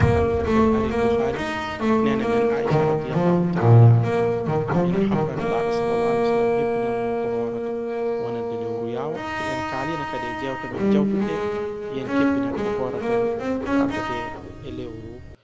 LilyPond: \new Staff \with { instrumentName = "double bass" } { \time 4/4 \tempo 4 = 134 ais4 a4 ais4 dis'4 | a4 ais4 dis4 f4 | ais,4 ais4 dis8 f8 g8 dis8 | ais1~ |
ais1~ | ais8 dis'2.~ dis'8 | g4 gis2 cis'4 | gis4 ais4 c'8 cis'8 dis'4 | }